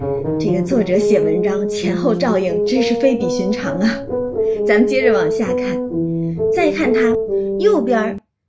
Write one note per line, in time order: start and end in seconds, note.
0.00 0.22 C#3
0.24 0.46 D#3
0.46 0.69 F3
0.69 0.92 F#3
0.92 1.82 G#3
1.82 2.27 F3
2.27 2.47 F#3
2.47 2.70 G#3
2.74 3.19 A#3
3.19 3.62 B3
3.62 4.07 C#4
4.09 4.32 B3
4.34 4.55 A3
4.55 5.00 G#3
5.00 5.45 A3
5.45 5.90 B3
5.90 6.35 E3
6.37 6.57 A3
6.57 6.80 G3
6.82 7.27 A3
7.27 8.18 G3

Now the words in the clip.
这个作者写文章前后照应，真是非比寻常啊。咱们接着往下看，再看它右边，